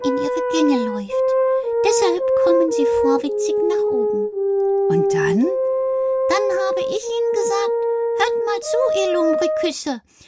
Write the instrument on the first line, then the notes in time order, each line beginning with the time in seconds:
horn
0.00 B4
1.09 C5
1.63 A#4
2.17 C5
2.68 A#4
3.24 G#4
4.31 G4
5.40 C5
7.02 A#4
8.62 D#5